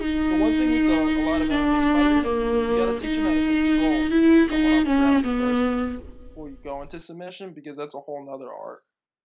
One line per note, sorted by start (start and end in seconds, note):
0.00 1.50 D#4
1.50 2.24 D4
2.24 2.99 A#3
3.03 4.10 D#4
4.10 4.48 E4
4.50 4.85 D#4
4.85 5.23 C#4
5.23 5.98 B3